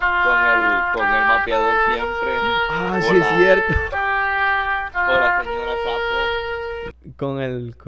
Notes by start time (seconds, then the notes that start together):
0.00 F4
0.97 G4
1.50 A4
1.98 A#4
2.92 A4
3.91 G4
4.94 F4
5.45 A#4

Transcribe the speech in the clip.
con el, con el mapeador siempre, Ah, sí es cierto. o la señora Sapo Con el...